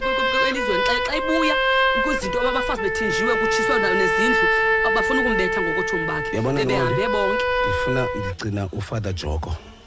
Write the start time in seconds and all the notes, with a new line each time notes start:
0.00 C5
0.55 B4
1.11 C5
2.21 B4
2.76 A4
6.68 B4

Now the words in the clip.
kwe- kwe- kwe- elizweni xa xa ibuya kwizinto abafazi bethinjiwe kutshiswe na- nezindlu bafuna ukumbetha ngokotshomi bakhe Yabona, bebehambe Nomonde. bonke ndifuna ndigcina ufather joko